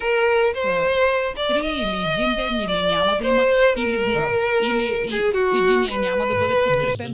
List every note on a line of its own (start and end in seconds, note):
0.00 0.53 A#4
0.54 1.34 C5
1.36 1.62 D5
1.62 2.67 D#5
2.67 3.21 D5
3.22 3.75 C5
3.75 5.09 A#4
5.11 5.33 G#4
5.33 5.87 F#4
5.90 6.95 B4